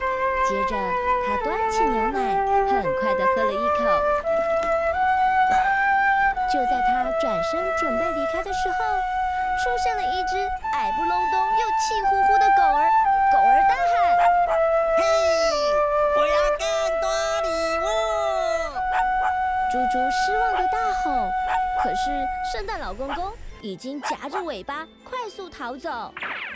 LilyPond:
\new Staff \with { instrumentName = "flute" } { \time 4/4 \tempo 4 = 85 c''4 b'4 a'4 g'4 | c''4 d''4 e''4 fis''4 | g''4 fis''4 e''2 | fis''2. a''4~ |
a''4 g''4 a''8 g''4 f''8~ | f''8 e''4. d''4. e''8~ | e''2~ e''8 fis''4.~ | fis''1 | }